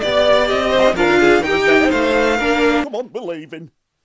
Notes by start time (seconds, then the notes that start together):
0.00 B3 G4 D5
0.47 C4 D#5
0.70 C5
0.95 D4 F4 A#4 F5
1.19 G#4
1.42 D#4 G4 G5
1.89 A3 C5 F5
2.36 A#3 D4 A#4